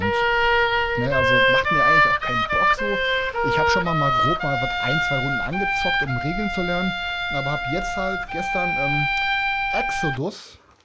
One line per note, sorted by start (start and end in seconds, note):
0.00 1.10 A#4
1.10 1.64 C5
1.64 2.19 D5
2.20 2.48 D#5
2.48 2.76 D5
2.77 3.32 C5
3.33 3.85 A#4
3.85 4.39 D#5
4.39 5.49 F5
5.52 6.06 G5
6.06 8.26 F5
8.28 10.17 G5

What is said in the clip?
Und ne, also macht mir eigentlich auch keinen Bock so. Ich habe schon mal mal grob mal was ein, zwei Runden angezockt, um Regeln zu lernen. Aber habe jetzt halt gestern ähm, Exodus,